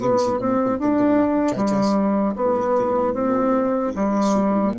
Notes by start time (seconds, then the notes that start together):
0.00 B3
0.39 C4
0.79 D4
1.55 G3
2.35 B3
3.13 C4
3.95 G3